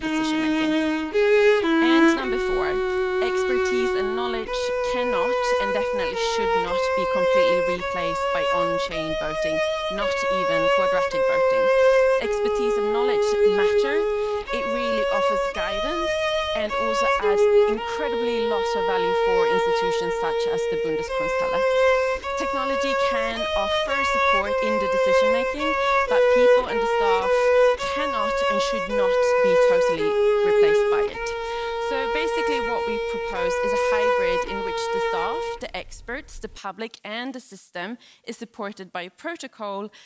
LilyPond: \new Staff \with { instrumentName = "violin" } { \time 4/4 \tempo 4 = 54 dis'4 gis'8 e'8 fis'2 | b'4. ais'8 c''4 cis''4 | dis''4 cis''4 c''4 gis'4~ | gis'4 cis''4 dis''4 cis''8 gis'8 |
ais'2. c''4 | cis''4 dis''8 cis''8 c''4 cis''8 b'8 | ais'8 b'8 cis''4 b'4 gis'4 | ais'2 b'4 ais'4 | }